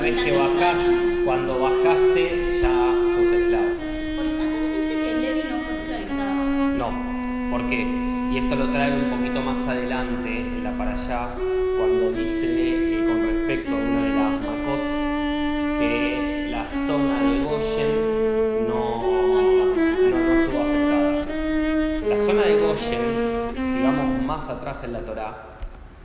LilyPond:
\new Staff \with { instrumentName = "viola" } { \time 4/4 \tempo 4 = 79 f'2 fis'4 f'4~ | f'4 dis'2. | cis'4 b2.~ | b2. fis'4 |
e'2 cis'4 d'4~ | d'2 cis'4 a4~ | a4 fis'4 e'16 fis'16 e'8 d'4 | dis'4 gis4 ais4 c'4 | }